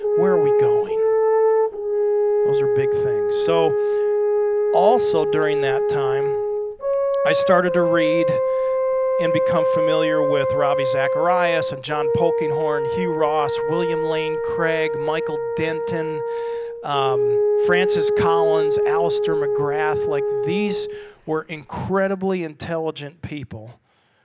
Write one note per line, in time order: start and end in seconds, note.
0.00 0.85 G#4
0.87 1.71 A4
1.72 6.79 G#4
6.79 7.64 C#5
7.64 11.87 C5
11.87 16.92 A#4
16.92 21.14 G#4